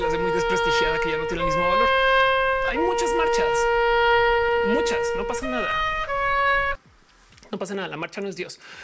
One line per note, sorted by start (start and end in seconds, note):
0.00 1.35 A#4
1.38 2.73 C5
2.74 5.41 A#4
5.41 6.07 D#5
6.07 6.74 C#5